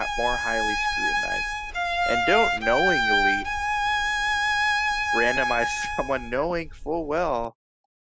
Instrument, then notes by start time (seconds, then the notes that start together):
violin
0.00 G#5
1.74 F5
2.60 G5
3.44 G#5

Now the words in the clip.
more highly scrutinized. And don't knowingly randomize someone knowing full well,